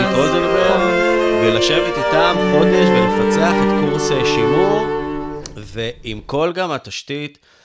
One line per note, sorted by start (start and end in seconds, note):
0.00 0.39 C4
0.00 0.79 G4
0.00 1.92 C5
0.00 0.78 D#5
0.42 0.80 A#3
0.78 1.55 A3
0.78 1.94 F4
0.78 1.16 F5
1.19 1.56 D#5
1.55 2.32 A#3
1.55 2.71 D5
1.95 2.31 G4
1.95 2.33 A#4
2.31 3.09 F#3
2.31 5.39 D4
2.31 3.46 A4
2.71 3.10 C5
3.09 3.86 G3
3.09 3.86 A#4
3.46 3.84 G4
3.85 5.41 D3
3.85 5.38 F#4
3.85 5.40 A4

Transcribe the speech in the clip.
יהודית רוזנברג, נכון. ולשבת איתם חודש ולפצח את קורס אה, שימור, ועם כל גם התשתית